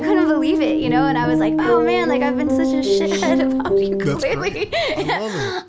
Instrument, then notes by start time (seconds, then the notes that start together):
tuba
0.00 D#4
0.84 D#3
1.23 D#4
1.65 A#3
2.05 B3
2.46 C4
2.84 G3
3.24 C4
3.68 G3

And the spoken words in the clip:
couldn't believe it, you know, and I was like, oh man, like I've been such a shithead about ukulele. I.